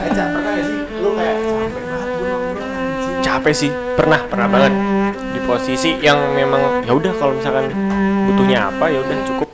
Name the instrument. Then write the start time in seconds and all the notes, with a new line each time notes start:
cello
0.01 D4
0.88 A3
1.70 B3
2.58 C4
3.42 B3
4.31 G3
5.14 C4
6.02 B3
6.83 A3
7.72 G3
8.57 C4